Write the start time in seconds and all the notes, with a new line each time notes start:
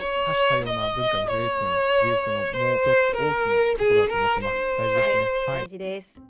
0.00 C#5
0.66 D#5
1.28 C#5
2.53 C5
3.13 A#4
3.78 G#4
4.09 A#4
4.41 C5